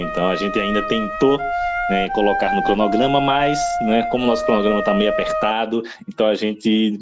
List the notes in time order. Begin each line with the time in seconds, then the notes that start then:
0.00 D#5
1.37 F5
2.07 G5
2.78 F5
4.16 D#5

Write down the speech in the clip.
Então a gente ainda tentou né, colocar no cronograma, mas né, como nosso cronograma está meio apertado, então a gente